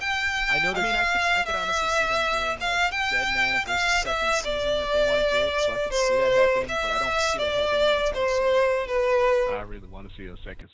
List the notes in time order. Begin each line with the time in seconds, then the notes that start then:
0.00 G5
0.74 F5
1.45 E5
2.60 F5
2.91 G5
3.67 F5
4.05 E5
4.43 D5
5.90 C5
6.68 E5
7.38 D5
8.13 C5
8.87 B4